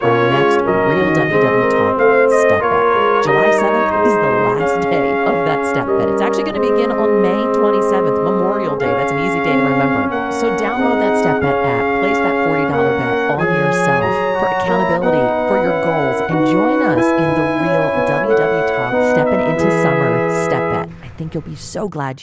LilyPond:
<<
  \new Staff \with { instrumentName = "trumpet" } { \time 4/4 \tempo 4 = 92 cis''4 dis''2 f''8 dis''8 | cis''4 dis''8 cis''8 c''4 f''4~ | f''4 dis''2.~ | dis''4. f''2 fis''8~ |
fis''4. f''2 fis''8~ | fis''8 gis''4 ais''4. fis''4~ | fis''2 gis''2 | fis''4. e''2~ e''8 | }
  \new Staff \with { instrumentName = "horn" } { \time 4/4 f'4 ais'8 fis'8 gis'8 ais'8 c''4 | ais'2 gis'2~ | gis'4 ais'4 gis'2~ | gis'2.~ gis'8 ais'8~ |
ais'8 gis'2. ais'8~ | ais'8 cis''2~ cis''8 b'4~ | b'8 ais'8 b'2 cis''4~ | cis''4 b'2. | }
  \new Staff \with { instrumentName = "trombone" } { \time 4/4 cis'2 c'2 | f'4 dis'2 cis'4~ | cis'2 c'2~ | c'4. cis'2~ cis'8~ |
cis'8 dis'4 cis'2~ cis'8~ | cis'8 gis'4. fis'8 e'8 dis'4 | e'4 fis'4 e'2~ | e'4 dis'4 gis'2 | }
  \new Staff \with { instrumentName = "tuba" } { \time 4/4 ais8 gis8 fis8 dis8 gis4 a4 | ais8 gis8 g4 gis4 cis'4~ | cis'4 g4 gis2~ | gis4. cis'4 c'4 ais8~ |
ais8 c'4 cis'2 ais8~ | ais8 f4 fis4 ais8 b4 | cis'4 dis'4 e'8 dis'8 cis'8 b8 | a4 b4 e2 | }
>>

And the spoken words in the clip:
our next Real WW Talk Step Bet. July 7th is the last day of that step bet. It's actually going to begin on May 27th, Memorial Day. That's an easy day to remember. So download that step bet app, place that $40 bet on yourself for accountability, for your goals, and join us in the real WW Talk Stepping into Summer Step Bet. I think you'll be so glad